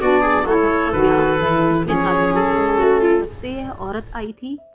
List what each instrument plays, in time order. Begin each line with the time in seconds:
0.00 tuba B3, saxophone D4, viola F#4, oboe D5
0.21 viola G#4
0.45 tuba A3, saxophone E4, viola A4, oboe C#5
0.92 tuba D#3, saxophone F#4, oboe B4
1.38 tuba E3, saxophone E4
1.84 tuba F3, saxophone C#4, viola G#4, oboe C#5
2.33 tuba F#3, oboe A4
2.56 tuba G#3
2.78 tuba A3, viola F#4
3.01 viola F4